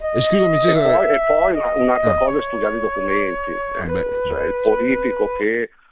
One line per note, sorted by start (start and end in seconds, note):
0.00 0.74 D#5
0.74 1.52 E5
1.53 2.27 D#5
2.27 3.83 C#5
3.87 5.43 B4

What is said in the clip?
E scusami Cesare. E poi, e poi una, un'altra ah. cosa è studiare i documenti, ecco, cioè il politico che